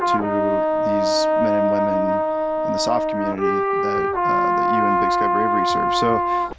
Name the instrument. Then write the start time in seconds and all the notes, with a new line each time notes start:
trombone
0.00 F4
0.21 D#4
3.37 G4
4.14 F4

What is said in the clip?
to these men and women in the SOF community that uh, that you and Big Sky Bravery serve. So